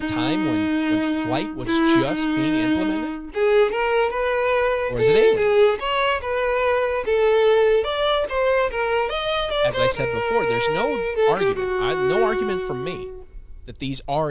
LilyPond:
\new Staff \with { instrumentName = "violin" } { \time 4/4 \tempo 4 = 145 dis'1 | e'4 dis'2. | gis'4 ais'4 b'2 | a'4 gis'4 cis''4 b'4~ |
b'4 a'2 d''4 | c''4 ais'4 dis''4 d''8 c''8 | ais'2. a'8 g'8 | fis'1 | }